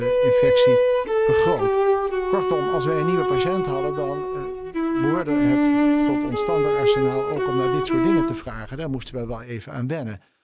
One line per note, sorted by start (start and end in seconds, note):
0.00 1.05 B4
1.07 1.58 A4
1.58 2.10 G4
2.10 4.73 F#4
4.73 5.25 E4
5.25 6.31 D4
6.31 7.36 G#4
7.36 7.88 F#4
7.88 8.40 E4